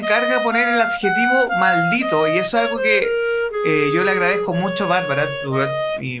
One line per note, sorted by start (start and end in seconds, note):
0.01 0.50 D#5
0.50 1.00 F5
1.02 1.48 F#5
1.48 1.98 F5
2.00 2.50 D#5
2.53 2.76 C#5
2.76 3.01 C5
3.01 3.50 A#4
3.50 4.49 G#4
4.49 5.49 C#5
5.50 6.00 D#5